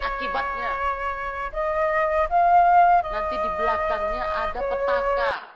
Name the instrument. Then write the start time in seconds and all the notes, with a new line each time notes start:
flute
0.00 C#5
1.52 D#5
2.29 F5
3.02 D#5
4.58 C#5